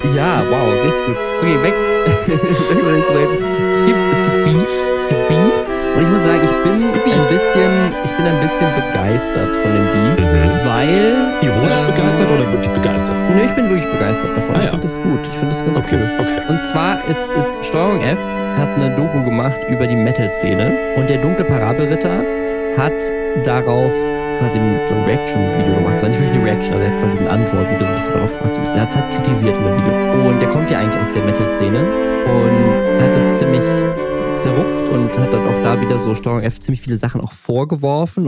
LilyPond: <<
  \new Staff \with { instrumentName = "violin" } { \time 4/4 \tempo 4 = 53 dis''4 e''4 cis''4 e''4 | dis''4 e''4 fis''4 g''4 | e''4 fis''2 e''4~ | e''4 fis''2. |
e''1~ | e''4 fis''2. | e''4 fis''4 d''4 e''8 d''8 | c''2. b'4 | }
  \new Staff \with { instrumentName = "violin" } { \time 4/4 b'2 cis''4 ais'4 | b'8 a'8 g'4 c''4 b'4 | a'2 b'2 | a'2. b'4~ |
b'4 a'2.~ | a'1~ | a'2 g'8. f'16 e'4~ | e'4 d'8 e'8 fis'4 g'4 | }
  \new Staff \with { instrumentName = "viola" } { \time 4/4 fis'4 gis'4 fis'2~ | fis'4 e'4 a'4 d'4 | e'4 d'2. | cis'4 d'2.~ |
d'2 cis'2~ | cis'4 d'2. | cis'4 d'8 c'8 b2 | c'8 b8 a4 d'2 | }
  \new Staff \with { instrumentName = "cello" } { \time 4/4 b4 gis4 ais4 fis4 | b4 c'4 b8 a8 b4 | cis'4 d'8 cis'8 b8 a8 g4 | a4 d4 d'8 cis'8 b8 a8 |
g4 a2.~ | a4 d4. e8 fis8 g8 | a4 d4 g4 gis4 | a8 g8 fis8 e8 d4 g4 | }
>>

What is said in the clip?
Ja, wow, richtig gut. Okay, weg, es gibt, es gibt Beef, es gibt Beef und ich muss sagen, ich bin ein bisschen, ich bin ein bisschen begeistert von dem Beef, mhm. weil. Ironisch ähm, begeistert oder wirklich begeistert? Nö, ich bin wirklich begeistert davon. Ah, ich finde das gut. Ich finde das ganz okay, cool. Okay. Und zwar ist, ist Steuerung F hat eine Doku gemacht über die Metal-Szene und der dunkle Parabelritter hat darauf quasi so ein Reaction-Video gemacht. Es war nicht wirklich eine Reaction, also er hat quasi ein Antwort-Video so ein bisschen darauf gemacht. So ein bisschen. Er hat es halt kritisiert in dem Video. Und der kommt ja eigentlich aus der Metal-Szene und hat das ziemlich zerrupft und hat dann auch da wieder so Steuerung F ziemlich viele Sachen auch vorgeworfen